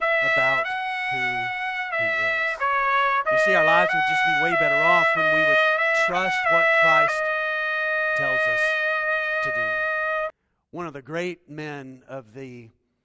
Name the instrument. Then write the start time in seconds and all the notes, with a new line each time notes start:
trumpet
0.00 E5
0.64 F#5
1.91 E5
2.59 C#5
3.25 D#5
3.89 F#5
4.51 E5
5.16 D#5
5.78 E5
6.14 F#5
6.45 E5
7.07 D#5